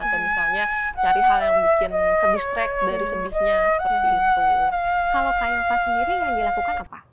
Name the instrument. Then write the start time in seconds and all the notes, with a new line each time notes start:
flute
0.00 G#5
0.94 F#5
1.40 E5
1.90 D#5
2.35 C#5
3.31 D#5
3.79 F#5
4.71 F5